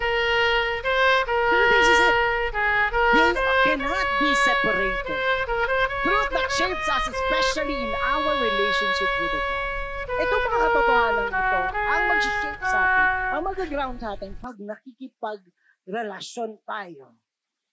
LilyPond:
\new Staff \with { instrumentName = "oboe" } { \time 4/4 \tempo 4 = 143 ais'2 c''4 ais'4~ | ais'2 gis'4 ais'4 | c''4 cis''2. | c''4 ais'8 c''8 cis''4 c''8 cis''8 |
dis''4 c''4 cis''2~ | cis''1 | b'4 ais'2 fis'4 | gis'2 fis'2 | }